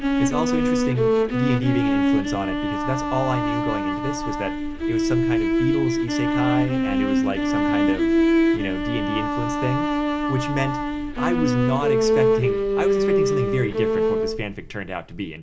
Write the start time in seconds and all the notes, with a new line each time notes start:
0.00 C#4
0.30 B3
0.97 A3
1.30 B3
1.62 C#4
2.23 D4
4.80 E4
6.08 D4
6.68 C4
7.35 D4
7.98 E4
8.58 D4
11.16 B3
11.81 A3
12.41 G3
13.73 A3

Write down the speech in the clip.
It's also interesting D and D being an influence on it because that's all I knew going into this was that it was some kind of Beatles isekai and it was like some kind of you know D and D influence thing, which meant I was not expecting. I was expecting something very different from what this fanfic turned out to be in